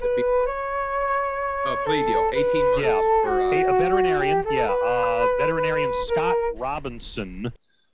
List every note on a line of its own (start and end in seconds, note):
0.00 0.46 B4
0.46 1.86 C#5
1.86 2.32 A4
2.33 2.80 B4
2.82 3.26 A4
3.26 4.19 F#4
4.19 4.42 G4
4.44 4.66 A4
4.66 6.07 B4
6.08 6.55 A#4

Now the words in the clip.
The people, a plea deal, eighteen months Yeah. for uh, a, a veterinarian, yeah, uh, veterinarian Scott Robinson